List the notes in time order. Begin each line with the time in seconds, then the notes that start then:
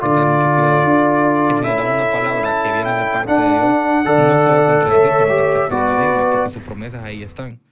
0.00 D3 F4 A4 D5
0.83 D4
1.63 C#4 E4 E5
2.43 A5
2.84 G5
3.26 D4 F#5
4.05 D3 A4 D5
4.86 A3 C#5 E5
5.29 G4
5.70 B3 F#4 B4 D5